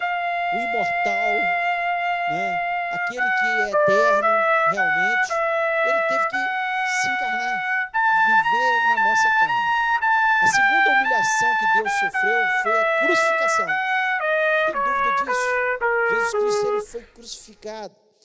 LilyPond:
\new Staff \with { instrumentName = "trumpet" } { \time 4/4 \tempo 4 = 114 f''1~ | f''2 fis''4 d''4 | e''4 fis''4 e''2 | fis''2. a''4 |
ais''4 a''4 ais''4 a''4 | g''4 a''4. g''8 fis''4 | e''2 fis''4 dis''4 | cis''4 b'4 ais'4 gis'4 | }